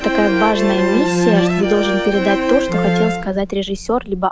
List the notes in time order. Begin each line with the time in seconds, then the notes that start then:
0.00 C4 E4 C5 G5
0.27 A#3
0.51 A3 F4 A5
0.79 G3
1.04 F3
1.35 D5
1.48 E5
1.61 A#3 D5 G5
2.12 C4 E4 C5
2.68 F3 A4 F5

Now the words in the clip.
такая важная миссия, что ты должен передать то, что хотел сказать режиссер, либо